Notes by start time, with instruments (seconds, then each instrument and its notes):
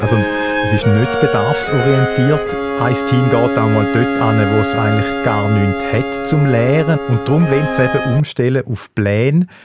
0.00 double bass G#3, clarinet D#4 C5, violin G#5
0.79 double bass A#3, clarinet A#4 C#5, violin F#5
1.64 double bass C4, clarinet G#4 D#5
2.45 double bass C#4, clarinet C#5, violin F5
7.39 double bass C4, clarinet D#5, violin G#5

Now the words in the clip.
Also es ist nicht bedarfsorientiert. Ein Team geht auch mal dort an, wo es eigentlich gar nichts hat zum Lehren. Und darum wollen sie eben umstellen auf Pläne,